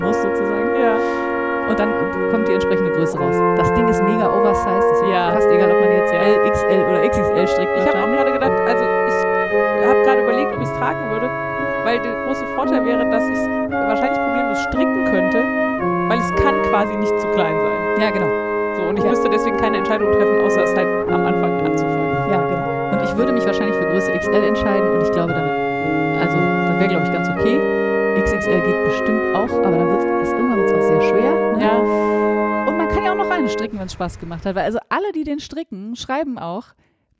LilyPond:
<<
  \new Staff \with { instrumentName = "trumpet" } { \time 4/4 \tempo 4 = 57 ais'2. c''4 | cis''4 dis''2 e''4 | dis''2 cis''2 | dis''4 f''4 dis''4 cis''4 |
c''2 cis''4 dis''4 | f''2 dis''2 | f''2 dis''2 | cis''2 c''2 | }
  \new Staff \with { instrumentName = "horn" } { \time 4/4 f'2 ais'4 a'4 | ais'4 c''2 cis''4~ | cis''4 c''4 gis'2~ | gis'2.~ gis'8 ais'8 |
gis'2~ gis'8 g'8 gis'4~ | gis'4. ais'16 c''16 ais'4 gis'4~ | gis'2 ais'4 gis'8 fis'8 | f'4 dis'2. | }
  \new Staff \with { instrumentName = "trombone" } { \time 4/4 cis'2. f'4~ | f'4 gis'2. | a'4 gis'8. fis'16 e'2 | dis'4 cis'4 dis'4 f'8 dis'8~ |
dis'2 cis'4 c'4 | cis'2. c'4 | cis'2. c'4 | cis'4 ais4 gis2 | }
  \new Staff \with { instrumentName = "tuba" } { \time 4/4 ais2 fis4 f4 | ais4 gis2 cis'4 | fis4 gis4 cis4 cis'4 | c'4 cis'4 c'4 f8 g8 |
gis2 ais4 gis8 fis8 | f8 dis8 cis4 fis4 gis4 | cis8 dis8 f4 g4 gis4 | ais4 g4 gis2 | }
>>